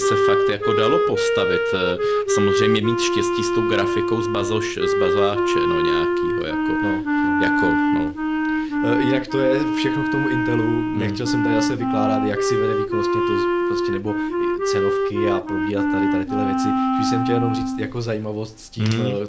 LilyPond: \new Staff \with { instrumentName = "clarinet" } { \time 4/4 \tempo 4 = 107 g'4 gis'4 ais'4. gis'8 | g'4 f'2.~ | f'8 g'4 f'2 dis'8~ | dis'8 d'2 dis'4 d'8~ |
d'8 dis'2.~ dis'8 | d'4 c'4 g'4 f'4~ | f'4 dis'8 f'8 g'4 f'8 dis'8 | d'4 c'2. | }